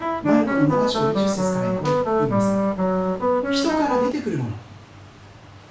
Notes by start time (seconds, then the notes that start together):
0.00 E4
0.24 D4
0.45 C#4
0.68 B3
0.93 A3
1.13 G3
1.36 F#3
1.82 B3
2.04 A3
2.29 G3
2.76 F#3
3.19 B3
3.42 C#4
3.67 D#4
3.87 B3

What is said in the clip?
マルコの7章20節からこう言いますが 人から出てくるもの。